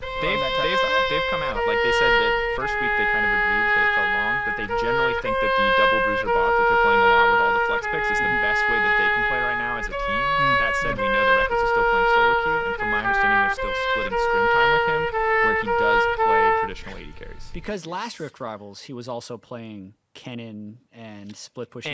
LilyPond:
\new Staff \with { instrumentName = "oboe" } { \time 4/4 \tempo 4 = 115 c''2. ais'4~ | ais'4 gis'2.~ | gis'4 ais'4 c''2 | ais'2. gis'4~ |
gis'2. cis''4~ | cis''4 c''4 ais'2~ | ais'8 gis'8 g'4 c''4 ais'4~ | ais'4 a'4 ais'4 a'4 | }